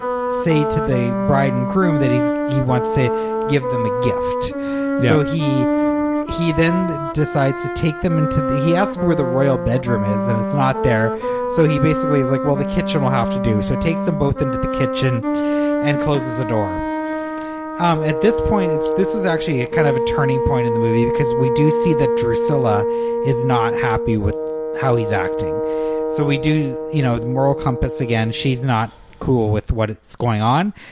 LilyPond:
\new Staff \with { instrumentName = "bassoon" } { \time 4/4 \tempo 4 = 67 b8 a8 g4 d'4 a4 | b4 cis'4 d'4 e'4 | f'4 c'4 f4 g4 | a8 b8 c'4 g2 |
c'4 d'4 dis'2 | dis2 ais2~ | ais2. dis4~ | dis1 | }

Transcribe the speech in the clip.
say to the bride and groom that he's he wants to give them a gift. So he he then decides to take them into the, he asks where the royal bedroom is and it's not there so he basically is like well the kitchen will have to do so takes them both into the kitchen and closes the door um, at this point, is this is actually a kind of a turning point in the movie because we do see that Drusilla is not happy with how he's acting. So we do, you know, the moral compass again. She's not cool with what's going on.